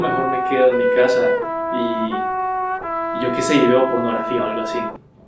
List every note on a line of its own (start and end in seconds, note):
0.00 0.70 F#4
0.70 1.41 B4
1.41 2.10 E4
2.10 2.81 F#4
2.82 4.94 E4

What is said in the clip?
mejor me quedo en mi casa y, y yo qué sé, y veo pornografía o algo así,